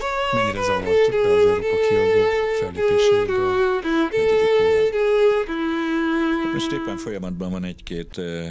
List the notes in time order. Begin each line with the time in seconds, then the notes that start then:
0.00 C#5
0.55 B4
0.85 A4
1.12 G#4
1.62 A4
2.76 G#4
3.28 F#4
3.83 E4
4.11 A4
4.92 G#4
5.47 E4